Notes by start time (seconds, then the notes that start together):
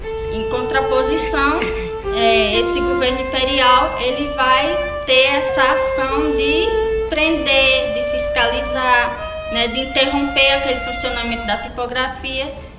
0.02 A4
2.03 G4
2.53 F4
3.04 C5
4.08 D5
5.08 C5
6.09 A4
7.14 D5
9.17 D#5
9.66 F5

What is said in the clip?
Em contraposição, é, esse governo imperial ele vai ter essa ação de prender, de fiscalizar, né, de interromper aquele funcionamento da tipografia.